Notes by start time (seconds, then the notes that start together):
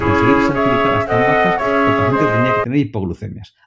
0.00 C#4 E4 G#4 C#5
0.52 G#4 C#5 E5
1.06 C4 A4 D#5 F#5
1.57 C#4 G#4 C#5 E5
2.12 G#3 C5 D#5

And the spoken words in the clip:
conseguir esas glicadas tan bajas el paciente tenía que tener hipoglucemias.